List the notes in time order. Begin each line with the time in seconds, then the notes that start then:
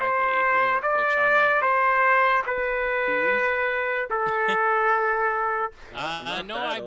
0.00 C5
0.82 D5
1.61 C5
2.46 B4
4.09 A4